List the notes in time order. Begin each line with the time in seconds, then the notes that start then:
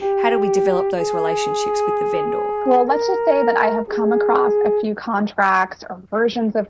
0.00 G4
0.97 G#4
2.87 A#4
3.88 G#4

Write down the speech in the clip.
How do we develop those relationships with the vendor? Well, let's just say that I have come across a few contracts or versions of